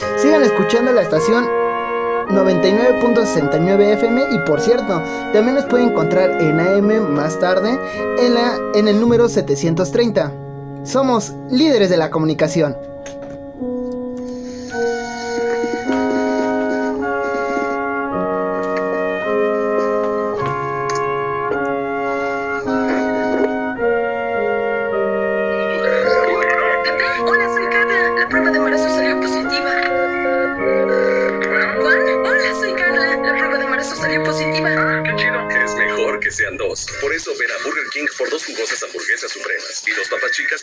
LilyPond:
<<
  \new Staff \with { instrumentName = "trumpet" } { \time 4/4 \tempo 4 = 53 dis''4 cis''4 dis''4 f''4 | fis''4 f''4 dis''2 | f''1~ | f''4 fis''2 f''4 |
dis''2 cis''4 f''4 | fis''4 f''4 dis''4 f''4 | cis''4 dis''4 f''4 dis''4~ | dis''4 cis''2 c''4 | }
  \new Staff \with { instrumentName = "horn" } { \time 4/4 c''4 ais'4 gis'2 | ais'4 f'4 ais'4 gis'4~ | gis'1~ | gis'4 ais'4 gis'2 |
ais'4 gis'2.~ | gis'4 cis''2 c''4 | ais'4 gis'8 fis'8 f'4 ais'4 | c''2 ais'4 gis'4 | }
  \new Staff \with { instrumentName = "trombone" } { \time 4/4 gis'4 f'4 dis'4 cis'4~ | cis'2. c'4 | cis'1~ | cis'2 dis'4 cis'4~ |
cis'4 c'4 f'4 cis'4 | dis'4 ais'2 f'4~ | f'4 dis'4 cis'2 | c'4 cis'4 dis'2 | }
  \new Staff \with { instrumentName = "tuba" } { \time 4/4 gis4 ais4 c'4 cis'4 | ais4 gis4 fis4 gis4 | cis2. cis'4 | b4 ais4 c'4 cis'4 |
fis4 gis4 cis4 cis'4 | c'4 ais8 gis8 g4 a4 | ais4 c'4 cis'4 g4 | a4 ais4 dis4 gis4 | }
>>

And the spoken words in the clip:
Sigan escuchando la estación 99.69 FM y por cierto, también nos pueden encontrar en AM más tarde en, la, en el número 730. Somos líderes de la comunicación. Es mejor que sean dos. Por eso ven a Burger King por dos jugosas hamburguesas supremas y dos papas chicas